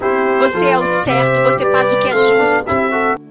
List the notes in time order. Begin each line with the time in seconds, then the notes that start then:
0.00 C4 E4 G4 C5
0.52 F3 F4 A4
0.80 B4 D5
1.05 C3 G4 C5 E5
1.56 G3 B4
1.62 D5
2.10 A3 C4 A4 F5
2.37 B3 D4
2.65 C4 E4 G4 E5
2.91 F#4 A4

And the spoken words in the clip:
você é o certo, você faz o que é justo.